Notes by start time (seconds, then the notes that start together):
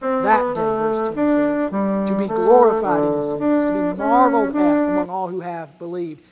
0.01 C4
0.30 B3
0.55 A3
1.15 D4
1.71 G3
2.27 A3
2.83 D3
3.39 D4
3.97 C#4
4.52 D4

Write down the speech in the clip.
that day, verse 10 says, to be glorified in his saints, to be marveled at among all who have believed.